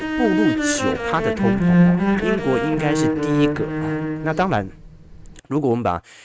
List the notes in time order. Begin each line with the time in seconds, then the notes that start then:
0.00 D#4
0.58 D4
0.77 C4
0.96 A#3
1.17 A3
1.38 G3
1.59 F3
1.98 G3
2.19 A3
2.38 A#3
2.77 D#3
3.15 D3
3.57 D#3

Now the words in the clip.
步入九趴的通膨哦，英国应该是第一个啊。那当然，如果我们把